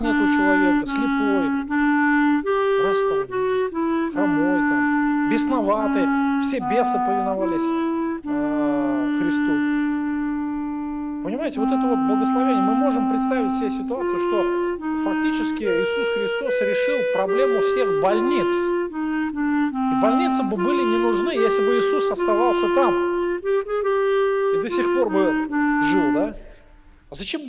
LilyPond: \new Staff \with { instrumentName = "clarinet" } { \time 4/4 \tempo 4 = 73 d'4 cis'4 d'4 g'4 | fis'8 e'8 d'2 cis'4 | b4 e'4 d'2~ | d'2 c'2~ |
c'4 f'4 dis'4 ais'4 | b'4 g'4 f'4 dis'8 d'8 | c'4 f'4 g'4 f'4~ | f'8 g'16 gis'16 g'4 f'8 dis'8 d'4 | }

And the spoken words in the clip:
нет у человека, слепой. Раз стал видеть. Хромой там. Бесноватый. Все бесы повиновались э, Христу. Понимаете, вот это вот благословение. Мы можем представить себе ситуацию, что фактически Иисус Христос решил проблему всех больниц и больницы бы были не нужны, если бы Иисус оставался там. И до сих пор бы жил, да? А зачем